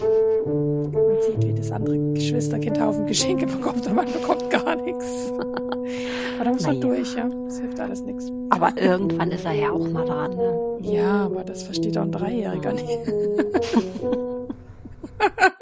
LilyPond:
\new Staff \with { instrumentName = "tuba" } { \time 4/4 \tempo 4 = 133 a4 d4 a4 a,4 | d2 d'4 c'4 | b1~ | b1~ |
b1 | e8 fis8 gis8 e8 b4 ais4 | gis4 fis4 e4 fis4 | b8 ais8 gis4 ais8 fis8 b4 | }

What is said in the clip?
Man sieht, wie das andere Geschwisterkind Haufen Geschenke bekommt und man bekommt gar nichts. Aber da muss man naja. durch, ja. Das hilft alles nichts. Aber irgendwann ist er ja auch mal dran, ne? Ja, aber das versteht auch ein Dreijähriger mm. nicht.